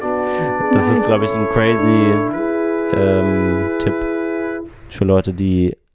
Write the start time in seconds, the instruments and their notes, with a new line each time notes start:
0.00 tuba B3, trombone D4, horn F#4, trumpet D5
0.59 horn G#4
1.14 tuba C#4, trombone E4, horn A4, trumpet C#5
1.77 tuba D4
2.32 tuba E4, horn G#4, trumpet B4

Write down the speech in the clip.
das Nice. ist, glaube ich, ein crazy ähm, Tipp für Leute, die